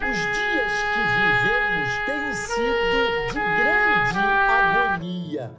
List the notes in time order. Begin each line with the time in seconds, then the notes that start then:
0.00 G#4
2.48 A#4
3.35 G#4
4.14 G4